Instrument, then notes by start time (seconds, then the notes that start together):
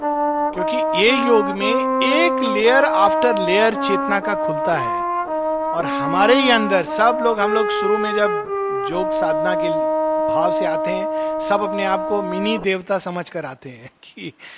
trombone
0.00 D4
0.56 D#4
1.05 C#4
1.58 C4
2.65 D#4
3.70 C#4
4.21 D#4
4.74 F4
5.26 D#4
5.80 C#4
6.85 D#4
7.39 G#4
8.44 G4
8.92 D#4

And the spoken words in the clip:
क्योंकि ये योग में एक लेयर आफ्टर लेयर चेतना का खुलता है। और हमारे ही अंदर सब लोग, हम लोग शुरू में जब योग साधना के भाव से आते हैं, सब अपने आप को मिनी देवता समझ कर आते हैं कि